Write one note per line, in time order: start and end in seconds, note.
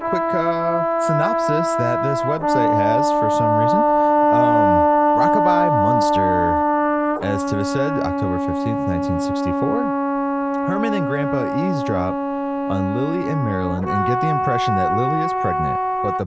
0.00 2.39 E4
2.39 7.19 D4
7.22 13.82 C#4
13.83 16.22 F#4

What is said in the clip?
quick uh, synopsis that this website has for some reason. Um, Rockabye Munster, as Tivis said, October 15th, 1964. Herman and Grandpa eavesdrop on Lily and Marilyn and get the impression that Lily is pregnant, but the